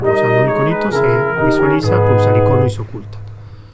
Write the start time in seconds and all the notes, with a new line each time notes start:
0.00 G3 D#4 A#4 D#5
0.47 G#3 G#4 C#5
0.70 B4
0.91 C#3 E4 A#4
1.37 D#3 D#4 G4
1.61 C#4
1.82 G#2 B3 D#4 G#4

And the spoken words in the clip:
pulsando un iconito se visualiza, pulsa el icono y se oculta.